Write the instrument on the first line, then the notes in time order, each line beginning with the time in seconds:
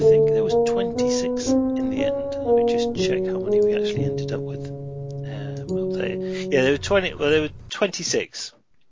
tuba
0.00 A3
0.49 A#3
0.95 B3
1.46 C4
1.97 C#4
2.45 A#3
2.96 F#3
3.45 G#3
3.96 C#3
5.67 F#3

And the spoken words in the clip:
think there was 26 in the end. Let me just check how many we actually ended up with. Um, up there. Yeah, there were 20. Well, there were 26